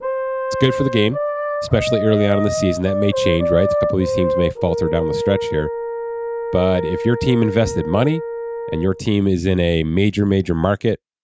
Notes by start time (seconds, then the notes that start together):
0.01 C5
1.12 D5
1.71 D#5
2.85 D5
3.12 C5
3.39 D5
3.98 C5
4.55 A#4